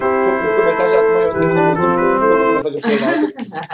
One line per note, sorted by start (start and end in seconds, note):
0.00 0.43 C4
0.00 1.55 E4
0.00 0.43 G4
0.00 1.31 C5
0.43 1.31 A3
0.43 1.32 A4
1.32 1.77 E3
1.32 1.76 G4
1.32 1.74 B4
1.55 1.77 D4
1.74 1.99 F3
1.74 2.62 C4
1.74 2.20 F4
1.74 1.96 A4
1.96 2.19 G3
1.96 2.18 B4
2.19 2.62 A3
2.19 2.62 E4
2.19 2.62 C5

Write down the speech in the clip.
çok hızlı mesaj atma yöntemini buldum. Çok hızlı mesaj atıyorum artık.